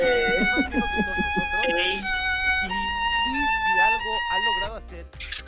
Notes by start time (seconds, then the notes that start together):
0.00 F#5
0.71 G#5
2.01 F#5
2.68 A#5
3.34 A5
3.99 A#5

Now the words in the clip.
es más viejo que todos nosotros. Sí. Y, y si algo ha logrado hacer,